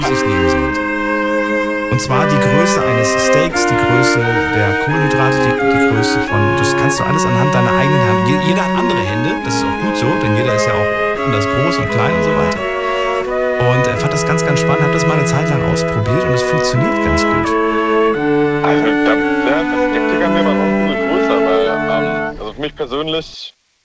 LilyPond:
<<
  \new Staff \with { instrumentName = "trumpet" } { \time 4/4 \tempo 4 = 86 c''2. d''4 | dis''4 f''4 fis''4 gis''4 | f''8 fis''8 gis''4 ais''2~ | ais''4 gis''2 dis''4 |
e''2. dis''4 | e''2. dis''4 | e''4 cis''4 fis''2~ | fis''4 e''2 fis''4 | }
  \new Staff \with { instrumentName = "violin" } { \time 4/4 g'4 c''2 b'4 | c''4 ais'2 gis'4~ | gis'4 cis''2.~ | cis''4. ais'8 c''2 |
cis''4 b'4 cis''4 b'4~ | b'1~ | b'4 a'2. | b'2 a'2 | }
  \new Staff \with { instrumentName = "clarinet" } { \time 4/4 dis'2. g'4~ | g'4 f'4 dis'2 | cis'8 dis'8 f'4 fis'2~ | fis'8 f'8 dis'8 cis'8 dis'4 gis'4~ |
gis'2 fis'2 | gis'2. fis'4 | e'2 d'2~ | d'2 cis'4 a4 | }
  \new Staff \with { instrumentName = "cello" } { \time 4/4 c'4 gis2 g4 | c'4 d'4 dis'4 c'4 | cis'4 cis4 fis2~ | fis4 gis2. |
cis'4 gis4 ais4 b4 | e2. b4 | gis4 a4 d4 d'8 cis'8 | b8 a8 g4 a4 d4 | }
>>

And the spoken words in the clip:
zu sich nehmen sollte. Und zwar die Größe eines Steaks, die Größe der Kohlenhydrate, die, die Größe von, das kannst du alles anhand deiner eigenen Hand. Jeder hat andere Hände, das ist auch gut so, denn jeder ist ja auch anders groß und klein und so weiter. Und er fand das ganz, ganz spannend, hat das mal eine Zeit lang ausprobiert und es funktioniert ganz gut. Also da, da ist der Skeptiker mir aber noch ein bisschen größer, weil, ähm, also für mich persönlich,